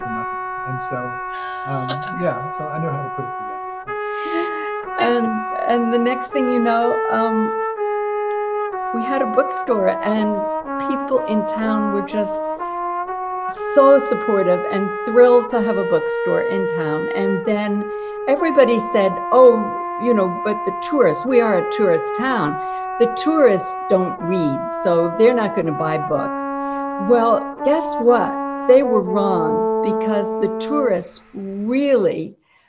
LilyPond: \new Staff \with { instrumentName = "trombone" } { \time 4/4 \tempo 4 = 62 fis'1 | gis'4 fis'4. gis'8 a'4 | gis'4 fis'4 e'8 dis'8 cis'8 dis'8 | cis'8 dis'8 f'8 fis'8 gis'2 |
ais'2 gis'4 f'4~ | f'2 gis'4 fis'4~ | fis'4 e'4. fis'8 cis'4~ | cis'8 d'8 cis'8. b16 a2 | }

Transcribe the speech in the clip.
for nothing. And so, um, yeah, so I knew how to put it together. and and the next thing you know um, we had a bookstore and people in town were just so supportive and thrilled to have a bookstore in town and then everybody said oh you know but the tourists we are a tourist town the tourists don't read so they're not going to buy books well guess what they were wrong because the tourists really